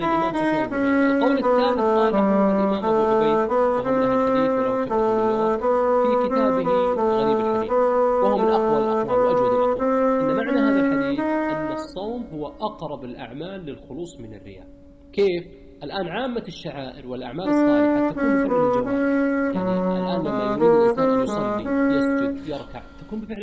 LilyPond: \new Staff \with { instrumentName = "bassoon" } { \time 4/4 \tempo 4 = 86 e'8 dis'8 cis'4 b8 a8 g4 | a4 b8 c'4. a4 | b4 c'8 b8 a4 b4 | a4 b4 c'4 cis'4 |
dis'4 cis'2.~ | cis'1~ | cis'4 d'4 cis'8 b8 cis'4 | fis4 gis8 ais8 c'8 gis8 cis'4 | }